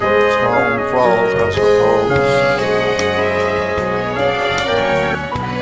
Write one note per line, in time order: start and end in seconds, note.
0.00 0.52 G#3
0.00 1.03 G#4
0.00 0.49 C5
0.00 0.51 D#5
0.49 1.02 C#4
0.49 1.53 C#5
0.49 0.77 F5
0.77 2.07 D#5
1.02 1.54 F#3
1.02 1.53 A#4
1.53 2.07 G#3
1.53 4.64 G#4
1.53 2.06 C5
2.07 2.59 C#3
2.07 2.57 C#5
2.07 2.60 F5
2.57 4.14 G#3
2.57 4.12 C5
2.57 4.15 D#5
4.14 4.67 C#4
4.14 5.15 C#5
4.14 4.67 F5
4.65 5.15 A#3
4.65 5.15 A#4
4.65 5.15 G5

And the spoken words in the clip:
It's my own fault, I suppose.